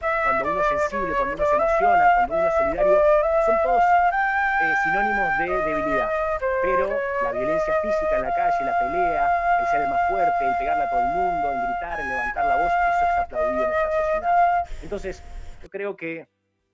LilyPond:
\new Staff \with { instrumentName = "flute" } { \time 4/4 \tempo 4 = 131 e''4 d''4 cis''4 d''8 e''8 | f''4 e''4 d''4 e''4 | f''4 g''2. | dis''2 c''4 cis''4 |
dis''2 f''2~ | f''1~ | f''2 gis''4 f''4~ | f''4 dis''2 f''4 | }